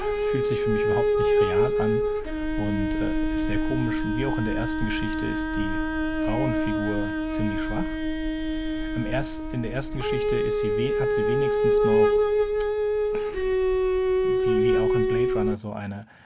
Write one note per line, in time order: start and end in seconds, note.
0.00 2.22 G#4
2.25 9.99 D#4
9.99 13.33 G#4
13.33 15.55 F#4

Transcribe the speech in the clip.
fühlt sich für mich überhaupt nicht real an und äh, ist sehr komisch. Und wie auch in der ersten Geschichte ist die Frauenfigur ziemlich schwach. Im erst, in der ersten Geschichte ist sie, hat sie wenigstens noch, wie, wie auch in Blade Runner, so eine,